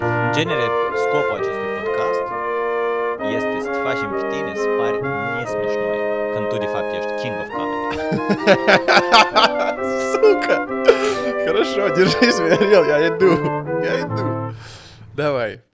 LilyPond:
<<
  \new Staff \with { instrumentName = "trumpet" } { \time 4/4 \tempo 4 = 132 ais'4 d''4 f''4 dis''4~ | dis''4 d''2 dis''4 | f''4 dis''2 f''4 | dis''2~ dis''8 gis''4.~ |
gis''8 ais''4 g''8 gis''8 ais''4 a''8~ | a''8 g''8 f''8 e''4 f''4 e''8~ | e''8 d''4 e''4 d''4 c''8~ | c''8 b'8 c''4 b'4 a'4 | }
  \new Staff \with { instrumentName = "horn" } { \time 4/4 f'4 ais'4 c''4 ais'4 | c''4 ais'2 gis'4~ | gis'4 ais'4 gis'4. ais'8 | c''1~ |
c''8 ais'2 c''4.~ | c''8 d''4 c''4. b'8 c''8~ | c''8 d''4 c''4 b'4. | a'2 gis'4 e'4 | }
  \new Staff \with { instrumentName = "trombone" } { \time 4/4 d'4 f'2 g'4 | f'2. dis'4 | cis'2 c'4 cis'4 | dis'1~ |
dis'8 f'4 dis'8 f'8 g'4 f'8~ | f'8 d'4 g'4 f'4 g'8~ | g'2~ g'8 f'4 e'8~ | e'4 f'8 d'8 b8 c'16 d'16 c'4 | }
  \new Staff \with { instrumentName = "tuba" } { \time 4/4 ais,4 ais4 a4 g4 | a4 ais2 c'4 | cis'4 g4 gis4 cis4 | gis1~ |
gis8 d'4 dis'4 e'4 f'8~ | f'8 b4 c'4 d'4 c'8~ | c'8 b4 c'8 b8 a8 gis4 | a4 d4 e4 a,4 | }
>>